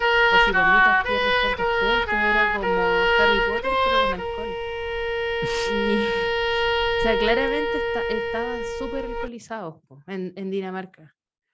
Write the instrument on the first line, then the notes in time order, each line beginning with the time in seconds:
oboe
0.00 A#4
0.52 F#4
1.04 B4
1.58 A#4
2.06 G#4
2.62 A#4
3.62 C5
4.18 A#4